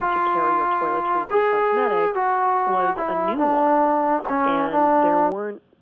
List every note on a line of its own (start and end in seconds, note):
0.00 1.28 F4
1.30 2.15 G#4
2.15 2.96 F#4
2.96 3.37 E4
3.37 4.22 D4
4.28 4.71 C#4
4.71 5.32 D4